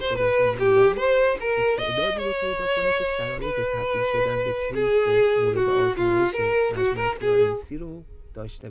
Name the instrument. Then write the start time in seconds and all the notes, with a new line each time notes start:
violin
0.00 C5
0.15 B4
0.59 G4
0.96 C5
1.40 A#4
1.78 D#5
2.17 C#5
3.41 B4
4.74 G#4
5.55 F#4
5.96 F4
6.33 A#4
6.76 F#4
6.95 A#4
7.21 G#4